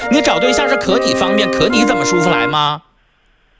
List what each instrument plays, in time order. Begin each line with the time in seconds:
0.00 tuba A#3, trombone A#4, horn D5, trumpet F5
0.43 trombone G#4
0.84 tuba C4, trombone G4, horn C5, trumpet D#5
1.69 tuba D4, trombone F4, horn A#4, trumpet F5